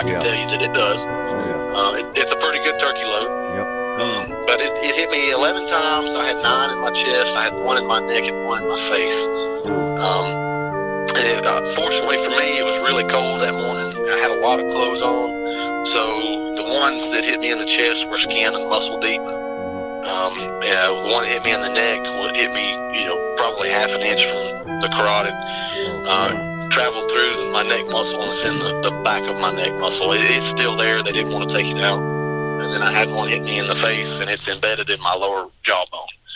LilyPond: <<
  \new Staff \with { instrumentName = "trumpet" } { \time 4/4 \tempo 4 = 56 b'2 cis''4 d''4 | e''4 fis''4 d''4 e''4~ | e''4 f''4 d''8 dis''8 f''4~ | f''4 d''8 dis''8 f''4 fis''4~ |
fis''2. e''4 | dis''2 e''4 g''4 | e''4 cis''4 d''4 b'4 | cis''4 d''2. | }
  \new Staff \with { instrumentName = "horn" } { \time 4/4 fis'2 cis''4. b'8 | a'2. ais'4 | a'2 ais'4 c''4 | a'4 f'4 ais'2~ |
ais'4 cis''2 ais'4 | b'1~ | b'4 a'2 g'4~ | g'4 fis'2. | }
  \new Staff \with { instrumentName = "trombone" } { \time 4/4 d'2 fis'2 | e'4 d'2. | cis'4 d'2 c'4~ | c'4 ais4. f'8 dis'4~ |
dis'4 cis'2 fis'4~ | fis'2 b4 e'4~ | e'2 d'2 | e'4 a2. | }
  \new Staff \with { instrumentName = "tuba" } { \time 4/4 b,4 b4 ais4 b4 | cis'4 d'4 fis4 g4 | a4 d4 g4 a4 | f4 ais8 c'8 d'4 dis'4~ |
dis'4 ais2 fis4 | b4. a8 g8 fis8 e8 fis8 | g8 e8 a8 g8 fis8 d8 g8 fis8 | e4 d2. | }
>>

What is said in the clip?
can Yeah. tell you that it does. Oh yeah. Uh, it, it's a pretty good turkey load. Yep. Um, but it, it hit me 11 times. I had nine in my chest. I had one in my neck and one in my face. Ooh. Um, it, uh, fortunately for me, it was really cold that morning. I had a lot of clothes on, so the ones that hit me in the chest were skin and muscle deep. Mhm. Um, yeah, the one that hit me in the neck hit me, you know, probably half an inch from the carotid. Oh. Uh, traveled through the, my neck muscle and it's in the, the back of my neck muscle. It, it's still there. They didn't want to take it out. And then I had one hit me in the face and it's embedded in my lower jawbone.